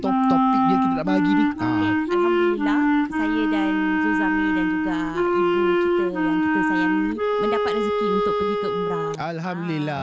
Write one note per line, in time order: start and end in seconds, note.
0.00 1.02 C4
1.02 1.53 D4
1.55 2.06 D#4
2.06 2.56 F4
2.56 3.07 D4
3.09 5.12 D#4
5.13 6.12 F4
6.12 7.13 D#4
7.15 9.15 G#4